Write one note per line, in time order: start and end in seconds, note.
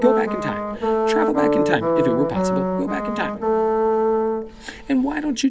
0.00 0.24 A3
0.24 0.77 G#3
0.80 1.33 A3
1.33 1.79 D3
1.79 2.31 E3
2.34 2.85 F#3
2.85 3.37 G#3
3.40 4.44 A3